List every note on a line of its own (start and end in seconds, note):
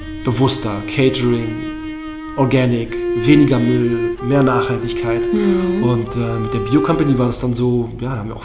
0.00 2.87 D#4
2.89 3.50 F4
3.50 3.82 D#4
3.83 4.15 F4
4.18 4.78 G4
4.78 6.05 F4
6.05 7.33 G4